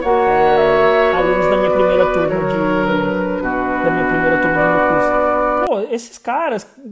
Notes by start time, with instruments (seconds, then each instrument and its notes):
0.00 bassoon A#3, clarinet F#4, oboe C#5, flute F#5
0.57 flute E5
1.14 bassoon B3, flute D5
1.71 oboe B4
2.28 bassoon F#3, oboe A#4, flute C#5
2.85 clarinet D4, flute B4
3.41 bassoon B2, oboe F#4
4.53 bassoon B3, flute D5